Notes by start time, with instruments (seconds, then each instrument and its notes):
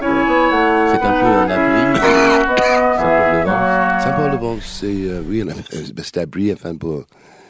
0.00 bassoon C#4, clarinet E4, oboe C#5, flute G#5
0.26 bassoon B3
0.50 bassoon A3, flute F#5
0.99 bassoon B3, clarinet D#4, oboe B4
1.24 oboe A4
1.46 bassoon C#4, clarinet E4, oboe G#4, flute E5
1.96 bassoon A#3, clarinet C#4, oboe F#4
2.46 bassoon B3, clarinet B3, flute D#5
2.96 bassoon E3, oboe G#4, flute E5
3.45 bassoon F#3, clarinet A#3, oboe F#4, flute C#5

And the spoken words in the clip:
Ouais. C'est un peu un abri, euh, Saint-Paul-de-Vence? Saint-Paul-de-Vence, c'est, euh, oui, un petit abri, enfin, pour,